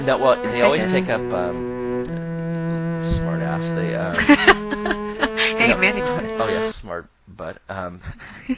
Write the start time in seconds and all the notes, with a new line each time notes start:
0.00 B3
0.77 F#3
1.03 B2
2.06 E3
4.13 G#3
5.15 A3
5.71 B3
6.21 A3